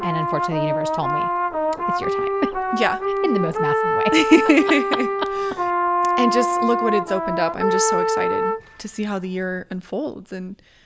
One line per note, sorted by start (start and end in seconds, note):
0.00 0.50 F4
0.51 1.01 D#4
1.02 1.52 F4
1.52 1.77 D#4
1.78 2.02 F4
2.02 2.52 G4
2.54 3.00 F#4
3.00 3.51 G4
3.54 4.55 A4
4.57 5.56 G4
5.56 7.06 F4
7.06 7.57 E4
7.59 8.60 A4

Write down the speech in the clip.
And unfortunately, the universe told me it's your time yeah. in the most massive way. And just look what it's opened up. I'm just so excited to see how the year unfolds and